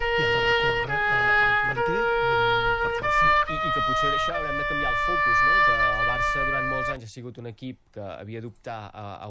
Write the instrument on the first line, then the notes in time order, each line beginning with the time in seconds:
oboe
0.00 A#4
0.88 G#4
1.76 A#4
3.02 D5
3.46 D#5
4.33 D5